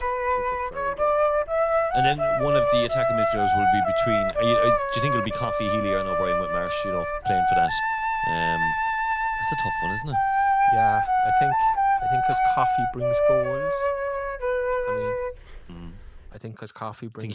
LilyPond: \new Staff \with { instrumentName = "flute" } { \time 4/4 \tempo 4 = 125 b'4. cis''8 d''4 e''4 | fis''8 e''8 d''4 e''4 fis''4 | e''4 d''4 cis''4 d''4~ | d''2. fis''4 |
a''1~ | a''4 g''2 fis''4 | a''8 g''8 fis''2 d''4 | cis''2 b'2 | }